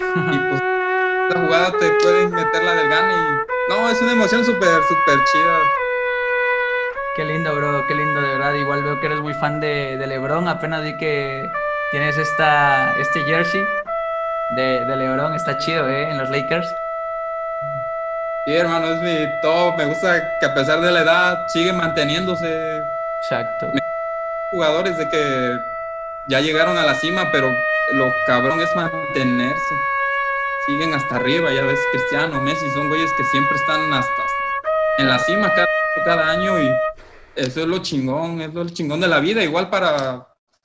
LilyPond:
\new Staff \with { instrumentName = "trumpet" } { \time 4/4 \tempo 4 = 52 fis'4. gis'8 a'4 b'4 | cis''4 b'4 cis''2 | e''2 d''2 | e''1~ |
e''1~ | e''2. dis''4~ | dis''4 cis''2 b'4 | cis''2 dis''2 | }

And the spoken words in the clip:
y pues la jugada te pueden meter la del gane y no, es una emoción súper, súper chida. Qué lindo, bro, qué lindo, de verdad. Igual veo que eres muy fan de, LeBron. Apenas vi que tienes esta, este jersey de, de LeBron. Está chido, ¿eh? En los Lakers. Sí, hermano, es mi top. Me gusta que a pesar de la edad sigue manteniéndose. Exacto. Jugadores de que ya llegaron a la cima, pero lo cabrón es mantenerse siguen hasta arriba, ya ves, Cristiano, Messi, son güeyes que siempre están hasta en la cima cada, cada año y eso es lo chingón, es lo chingón de la vida, igual para,